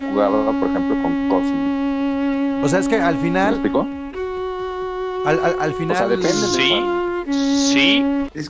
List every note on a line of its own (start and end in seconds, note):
0.00 4.13 C#4
4.14 6.21 F#4
6.22 7.25 F4
7.25 8.28 C#4